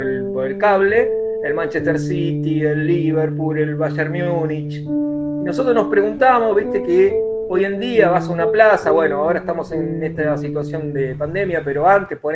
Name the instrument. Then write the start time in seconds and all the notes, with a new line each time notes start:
tuba
0.00 G3
0.89 A3
1.78 D3
4.85 D4
6.17 C#4
6.63 B3
7.07 A3
7.50 G3
7.94 E3
8.38 A3
8.83 G3
9.26 F#3
9.71 E3
10.16 D3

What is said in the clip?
el cable, el Manchester City, el Liverpool, el Bayern Múnich. Y nosotros nos preguntamos, viste, que hoy en día vas a una plaza, bueno, ahora estamos en esta situación de pandemia, pero antes,